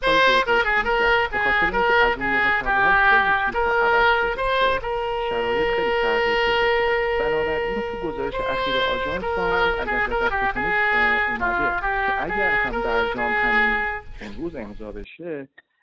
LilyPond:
\new Staff \with { instrumentName = "oboe" } { \time 4/4 \tempo 4 = 137 c''4 ais'8 gis'8 ais'4 gis'4 | ais'4 gis'4 g'2 | ais'2 c''4 ais'4~ | ais'1~ |
ais'2. c''4~ | c''4 ais'4. gis'8 ais'8 g'8 | gis'2 f'4 g'4 | gis'4 ais'4 gis'2 | }